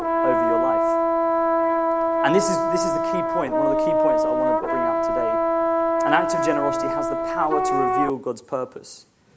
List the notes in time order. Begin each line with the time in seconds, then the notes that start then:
0.00 E4
3.47 D#4
4.64 E4
7.49 F#4